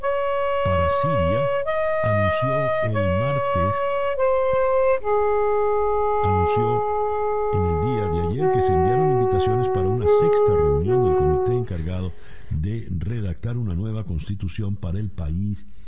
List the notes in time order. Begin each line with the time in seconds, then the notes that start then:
0.00 C#5
1.64 D#5
2.92 C#5
4.16 C5
5.00 G#4
8.34 F#4
9.99 G#4
10.83 F#4